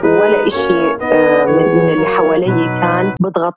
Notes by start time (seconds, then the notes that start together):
0.00 G#3 D#4 G#4 B4
0.50 A#3 C#4 F#4 C#5
0.75 E4
0.98 B3 D#4 D#5
1.46 E3 G#4 C#5
1.94 F#3 A#3 F#4
2.18 E4
2.45 B2 F#3 D#4 B4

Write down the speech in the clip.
ولا إشي آه، من من اللي حوالي كان بضغط